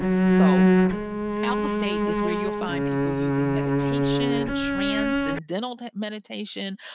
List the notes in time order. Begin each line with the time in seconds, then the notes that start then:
0.00 F#3
0.91 G#3
2.68 C#3
4.47 C#4